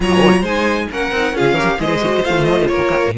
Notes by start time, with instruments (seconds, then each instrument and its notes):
0.00 cello F#3, viola F4, violin C#5 A#5
0.40 cello G#3, viola D#4, violin C5 G#5
0.90 cello A#3, viola C#4, violin A#4 F#5
1.11 cello C4, viola D#4
1.32 cello C#4, viola F4, violin G#4 F5
1.54 viola G4, violin A#4
1.79 cello G#3, viola G#4, violin C5 D#5
2.01 viola F#4
2.23 cello A3, viola F4, violin F5
2.44 violin D#5
2.67 cello A#3, violin A#4 C#5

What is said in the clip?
ahora. Entonces quiere decir que tu mejor época es